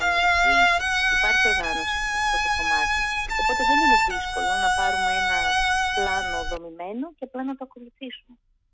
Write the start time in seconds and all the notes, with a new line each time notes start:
0.00 F5
0.80 F#5
1.63 G#5
3.29 A5
4.09 F#5